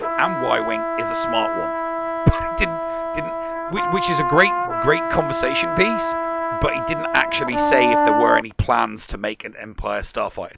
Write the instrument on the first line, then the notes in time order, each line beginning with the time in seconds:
trombone
0.01 E4
3.75 F4
4.69 E4
7.51 D4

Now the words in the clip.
and Y Wing is a smart one. But it didn't, didn't, which, which is a great, great conversation piece but he didn't actually say if there were any plans to make an Empire Starfighter